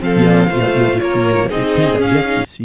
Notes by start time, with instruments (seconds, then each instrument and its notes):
0.00 cello F3, viola C4, violin A4 F5
0.49 cello A3, viola F4, violin C5
0.99 cello A#3, violin A#4 C#5
1.48 cello C4, viola D#4, violin G#4 D#5
1.95 viola C#4, cello C#4
2.01 violin F5
2.24 viola D#4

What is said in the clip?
Il y a, il y a, il y a de tout. Il y a, plein d'abjects aussi.